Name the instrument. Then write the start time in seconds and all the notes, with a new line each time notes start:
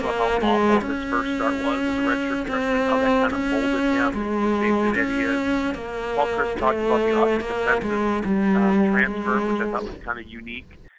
cello
0.00 A#3
0.41 G#3
0.81 C#4
2.47 C4
3.30 C#4
4.14 G#3
4.95 C#4
5.74 A#3
6.59 A3
7.40 A#3
7.82 G#3
8.25 G3
9.03 G#3